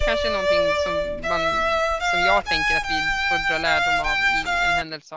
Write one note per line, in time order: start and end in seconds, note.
0.00 1.19 D5
1.23 2.00 E5
2.00 2.40 F5
2.46 2.83 G#5
2.83 3.64 G5
3.64 4.03 F5
4.03 4.43 G5
4.45 4.82 F5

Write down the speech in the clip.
kanske är någonting som man som jag tänker att vi får dra lärdom av i en händelse